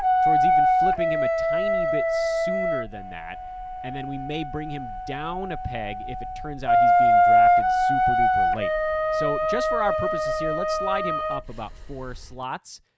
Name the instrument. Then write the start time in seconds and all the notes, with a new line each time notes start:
flute
0.00 F#5
0.96 E5
2.84 F#5
6.65 F5
7.60 F#5
8.57 D#5